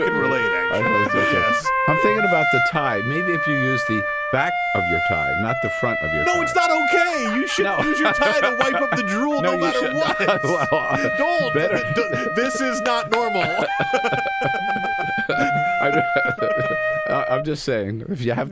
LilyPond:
\new Staff \with { instrumentName = "trumpet" } { \time 4/4 \tempo 4 = 110 ais'4. c''8 d''4 c''4 | f''4 d''2. | f''2 e''2 | f''4 d''2.~ |
d''4 dis''2.~ | dis''1 | f''4 g''2. | f''2 dis''2 | }